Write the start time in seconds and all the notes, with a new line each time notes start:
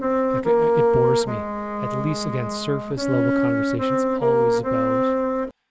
0.00 C4
0.44 A#3
1.25 G#3
2.95 C#4
3.78 C4
4.19 A#3
4.62 C4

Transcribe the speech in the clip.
Uh, it bores me. At least again surface level conversations always about